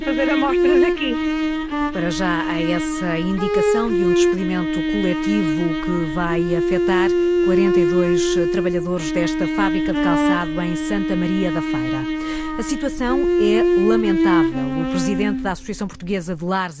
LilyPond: \new Staff \with { instrumentName = "viola" } { \time 4/4 \tempo 4 = 124 dis'4 f'4 dis'4. d'8 | dis'2. gis'4 | f'4 dis'2.~ | dis'4 f'2.~ |
f'2~ f'8 dis'4.~ | dis'8 d'4 dis'2~ dis'8~ | dis'2. f'4~ | f'4 e'4 c'2 | }